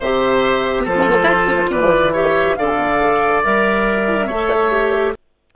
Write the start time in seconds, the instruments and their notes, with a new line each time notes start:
0.00 bassoon C3, clarinet G4, oboe C5, flute E5
0.84 bassoon F3, clarinet F4, oboe A4, flute C5
1.70 bassoon E3, oboe B4, flute D5
2.12 clarinet G4, oboe C#5, flute E5
2.55 bassoon D3, clarinet A4, oboe D5, flute F5
3.43 bassoon G3, clarinet A#4, flute E5
4.26 bassoon A3, clarinet A4, oboe C#5
4.70 clarinet G4